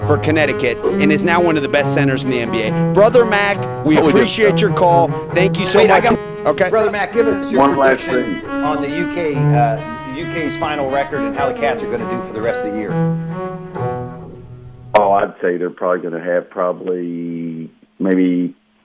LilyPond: \new Staff \with { instrumentName = "double bass" } { \time 4/4 \tempo 4 = 135 gis,4 gis4 g4 gis4 | cis4 gis8 fis8 e4 fis4 | b,4 fis4 e8 dis8 cis8 dis8 | e8 fis8 gis2. |
cis'4 dis'4 e'4 cis'4 | d'4 d4 dis'4 e'4~ | e'8 dis'8 cis'8 b8 ais8 gis8 fis4 | b4 e4 fis4 b,4 | }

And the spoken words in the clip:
for Connecticut and is now one of the best centers in the NBA. Brother Mac, we Totally appreciate stuff. your call. Thank you so Wait, I much. got- okay. Brother Matt, give us your One last prediction thing. on the UK uh, UK's final record and how the Cats are going to do for the rest of the year. Oh, I'd say they're probably going to have probably maybe